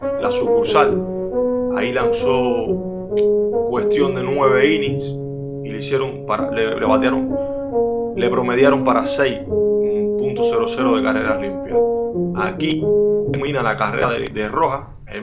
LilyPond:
\new Staff \with { instrumentName = "tuba" } { \time 4/4 \tempo 4 = 136 cis'8 b8 ais8 gis8 fis4 b4~ | b8 ais8 b4 fis4 gis4 | ais8 gis8 fis4 gis4 cis4~ | cis2~ cis8 cis'4 c'8~ |
c'8 cis'4 ais4 fis4 c'8~ | c'8 cis'4 gis2 ais8~ | ais8 c'4 cis'4 ais4 f8 | fis8 dis8 gis4 cis2 | }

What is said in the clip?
la sucursal. Ahí lanzó cuestión de nueve innings y le hicieron para, le, batearon, le promediaron para 6.00 de carreras limpias. Aquí termina la carrera de, de Roja. Él